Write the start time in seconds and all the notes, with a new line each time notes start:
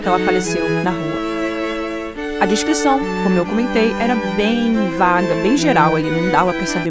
0.00 F#3 D#4 A4 F#5
0.42 E3 E4 G#4 G#5
0.87 A3 C#5 E5
2.14 D4 A4 F#5
3.00 F#3 A5
3.44 G3 B4 G5
4.72 C4 E4 C5
4.94 B3
5.14 A3 A5
5.56 E3 B4 G5
6.00 B3 D#4 F#5
6.45 E4 G5
6.66 D4